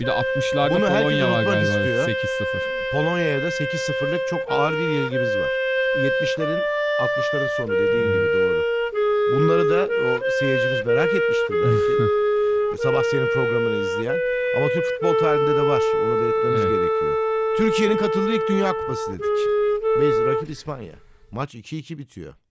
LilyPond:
\new Staff \with { instrumentName = "clarinet" } { \time 4/4 \tempo 4 = 94 c''1~ | c''2. ais'4 | c''2 d''2 | ais'2 gis'4. ais'8 |
c''4 ais'4 gis'2 | ais'2 b'4. a'8~ | a'1~ | a'2 gis'4 a'4 | }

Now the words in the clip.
Bir de 60'larda Bunu Polonya var galiba. istiyor. 8-0. Polonya'ya da 8-0'lık çok ağır bir yenilgimiz var. 70'lerin 60'ların sonu dediğin gibi doğru. Bunları da o seyircimiz merak etmiştir belki. E, Sabah senin programını izleyen. Ama Türk futbol tarihinde de var. Onu belirtmemiz Evet. gerekiyor. Türkiye'nin katıldığı ilk Dünya Kupası dedik. Ve rakip İspanya. Maç 2-2 bitiyor.